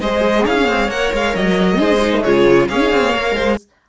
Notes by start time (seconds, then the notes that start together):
0.00 G#3 G#4 C5 D#5
0.44 C#4 C#5 F5
0.67 C4
0.88 A#3 A#4 F#5
1.13 G#3 F5
1.35 F#3 D#5
1.78 G#3 G#4 C5
2.01 D#4
2.23 C#3 F4 G#4 C#5
2.68 C#4 G#4 C#5 F5
2.91 C4
3.13 A#3 A#4
3.35 G#3 C5